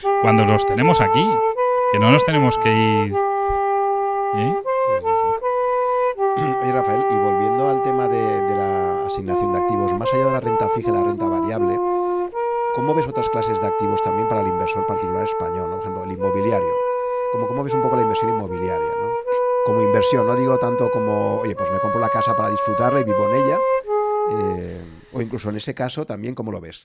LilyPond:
\new Staff \with { instrumentName = "saxophone" } { \time 4/4 \tempo 4 = 78 g'4 a'4 b'4 a'4 | g'2 c''8 a'8 b'4 | g'1 | f'4 c''8 a'8 f'8 e'8 f'4 |
ais'4 a'2.~ | a'4 b'2 a'4 | ais'4 b'2. | cis''2 c''4 gis'4 | }